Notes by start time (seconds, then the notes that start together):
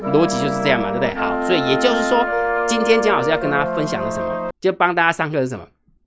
0.00 G3 A#3 E4 A#4
1.12 A3 C4 F4 D#5
2.26 A#3 D5
3.37 F3 A3 C5
3.97 D#4